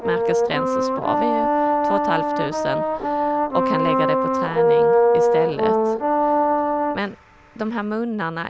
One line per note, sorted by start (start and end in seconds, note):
0.00 0.50 A#3
0.51 1.01 C4
1.01 2.50 D4
2.50 3.00 D#4
3.02 3.50 D4
3.50 4.50 C4
4.53 5.53 A#3
5.53 5.99 A3
5.99 6.99 D4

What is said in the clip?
märkesträns så sparar vi ju 2 500 och kan lägga det på träning istället. Men de här munnarna